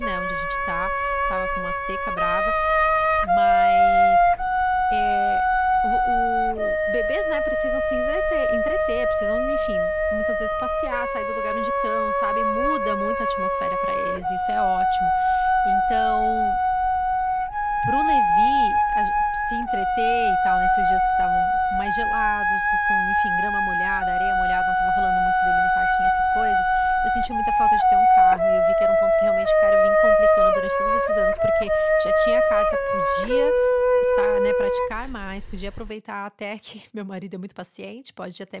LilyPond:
\new Staff \with { instrumentName = "flute" } { \time 4/4 \tempo 4 = 55 cis''2 dis''4 f''4 | fis''2 dis''2~ | dis''2 cis''2~ | cis''4 fis''2. |
gis''2 fis''2 | gis''2 fis''2~ | fis''4 gis''8 fis''8 e''4 dis''4 | cis''8 dis''16 e''16 dis''4 cis''8 b'4. | }